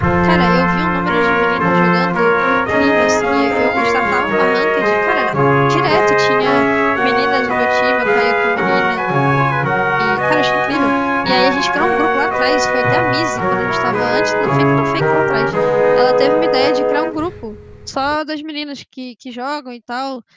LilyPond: <<
  \new Staff \with { instrumentName = "trumpet" } { \time 4/4 \tempo 4 = 112 c''2 cis''4 c''4 | cis''4 dis''4 f''2 | dis''2 cis''4 dis''4 | e''4 fis''4 dis''4 f''4 |
fis''8. gis''4~ gis''16 fis''4 gis''4~ | gis''4 ais''8 gis''8 fis''4 dis''4~ | dis''4 cis''4 b'4 cis''4 | ais'4 gis'2. | }
  \new Staff \with { instrumentName = "trumpet" } { \time 4/4 a'2 ais'4 a'4 | ais'4 gis'2 cis''4~ | cis''4 c''4 gis'4 c''4 | cis''2 b'2 |
ais'8. b'16 cis''8. b'16 ais'4 dis''4 | cis''2. b'4~ | b'4 ais'4 gis'2 | g'4 dis'2. | }
  \new Staff \with { instrumentName = "trombone" } { \time 4/4 f'1~ | f'4 dis'4 cis'8 dis'8 f'4 | ais'4 gis'8 fis'8 f'4 gis'4~ | gis'4 fis'2 gis'4 |
cis'8 fis'4 f'8 fis'2 | f'4 fis'8 f'8 fis'2~ | fis'4. e'8 dis'4 e'4 | dis'8 cis'8 b2. | }
  \new Staff \with { instrumentName = "double bass" } { \time 4/4 f2 ais4 f4 | ais8 c'8 cis'8 c'8 cis'8 c'8 ais8 gis8 | fis4 gis4 cis4 gis4 | cis'4 ais4 b4 gis4 |
fis4 cis4 fis4 b4 | cis'4 fis4 ais4 b4 | b,4 fis4 gis4 cis4 | dis4 gis2. | }
>>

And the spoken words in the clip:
Cara, eu vi um número de meninas jogando incrível, assim. Eu, eu startava uma ranked, cara, era, direto tinha meninas no meu time, eu caía com meninas. E, cara, eu achei incrível. E aí a gente criou um grupo lá atrás, foi até a Mizzy, quando a gente tava antes, no fake do fake lá atrás. Ela teve uma ideia de criar um grupo só das meninas que, que jogam e tal